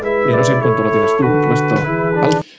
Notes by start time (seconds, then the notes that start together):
0.00 G#3 E4 B4 E5
0.32 D5
0.60 A3 A4 C#5
1.21 D3 F#4 B4
1.83 E3 E4 G#4
2.14 D4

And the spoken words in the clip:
Yo no sé en cuánto lo tienes tú puesto. Al.